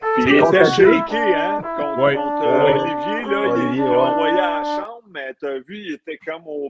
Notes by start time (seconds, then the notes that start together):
0.02 A4
0.27 G4
0.53 F#4
0.83 E4
1.10 D4
1.62 E4
2.14 D4
3.25 C#4
3.77 D4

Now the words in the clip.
Puis il était shaké, hein, contre, Olivier. Là, il l'a envoyé à la chambre, mais tu as vu, il était comme au